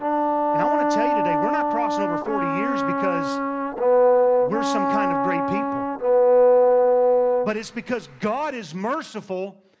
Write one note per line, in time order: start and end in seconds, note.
0.00 2.25 D4
2.26 3.76 C#4
3.78 4.50 B3
4.50 5.99 C#4
5.99 7.49 B3